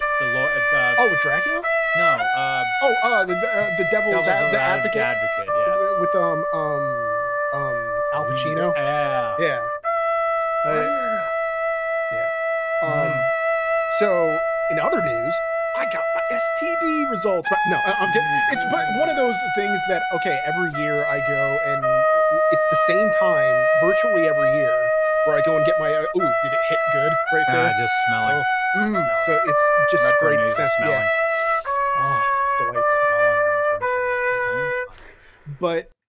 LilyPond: \new Staff \with { instrumentName = "trumpet" } { \time 4/4 \tempo 4 = 55 d''4. e''8 fis''4 e''4~ | e''4 d''2.~ | d''4 e''2.~ | e''1 |
gis''4 fis''2 e''4 | dis''1 | e''4 fis''4. e''8 d''4 | e''4 cis''4 d''4 b'4 | }